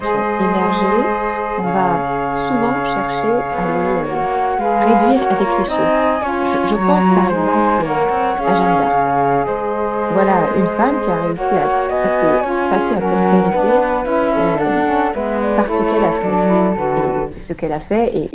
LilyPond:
<<
  \new Staff \with { instrumentName = "flute" } { \time 4/4 \tempo 4 = 111 dis''2. f''4~ | f''2.~ f''8 fis''8~ | fis''8 f''4 fis''8 ais''8 gis''4.~ | gis''8 ais''4 gis''4 fis''4 f''8~ |
f''4. dis''2~ dis''8~ | dis''4 fis''4 gis''2 | fis''2 e''4 fis''4 | e''8 d''8 cis''4 d''4 b'4 | }
  \new Staff \with { instrumentName = "flute" } { \time 4/4 c''2. cis''4~ | cis''1~ | cis''8 b'4 cis''4 dis''4 cis''8~ | cis''4. c''4 cis''4.~ |
cis''4. c''2~ c''8~ | c''4 cis''4 dis''4 cis''8 gis'8 | ais'4 b'4. a'4. | b'4 a'2. | }
  \new Staff \with { instrumentName = "saxophone" } { \time 4/4 gis'1~ | gis'2.~ gis'8 fis'8~ | fis'8 gis'4 fis'8 f'8 dis'4 f'8~ | f'8 fis'8 f'8 dis'4 ais'4 gis'8~ |
gis'1~ | gis'4 fis'2 f'4 | cis'4 d'4 e'4 d'8 cis'8 | b4 e'4 d'8 e'8 fis'4 | }
  \new Staff \with { instrumentName = "cello" } { \time 4/4 gis2. cis4~ | cis2~ cis8 b4 ais8~ | ais8 gis4 ais4 c'4 cis'8~ | cis'8 fis4 gis4 ais8 c'8 cis'8~ |
cis'8 cis4 gis2~ gis8~ | gis4 ais4 b4 cis'4 | fis4 b4 cis'4 d'4 | gis4 a4 fis4 d4 | }
>>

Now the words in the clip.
qui ont émergé, on va souvent chercher à les euh, réduire à des clichés. Je, je pense par exemple à Jeanne d'Arc. Voilà une femme qui a réussi à passer passer à postérité euh, par ce qu'elle a fait. Et ce qu'elle a fait est